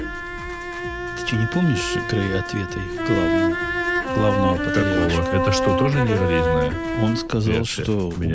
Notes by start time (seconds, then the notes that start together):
0.00 F4
2.97 E4
3.51 F4
4.03 C4
4.56 D4
5.12 C4
5.94 B3
6.07 A3
6.16 B3
6.72 E4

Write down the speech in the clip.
Ты что, не помнишь, Грей, ответа их главного? Главного по Какого? Это что, тоже не релизное? Он сказал, Версия что меня...